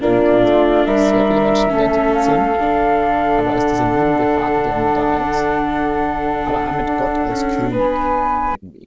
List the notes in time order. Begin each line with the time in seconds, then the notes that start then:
0.00 A#3 D4 F4 D5
0.41 A3
0.85 G3 A#4 E5
1.69 A3 C#4 A4
2.13 F5
2.59 D3 D4
3.43 F#5
6.86 D4
7.27 C#4
7.70 B3 B4 G#5